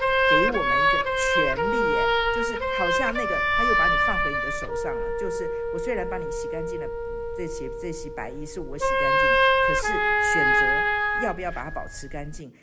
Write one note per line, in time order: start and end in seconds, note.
0.00 0.52 C5
0.53 1.04 C#5
1.04 1.56 C5
1.56 2.60 A#4
2.60 3.12 C5
3.14 4.68 D5
4.68 8.80 A#4
8.80 9.83 C5
9.83 11.38 G#4